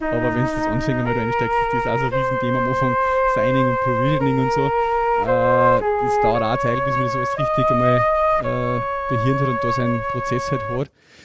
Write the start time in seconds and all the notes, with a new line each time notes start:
0.00 D#4
1.05 A#4
2.11 C5
4.20 A#4
5.26 C5
5.80 G#4
6.33 C#5
7.37 D#5
8.43 C#5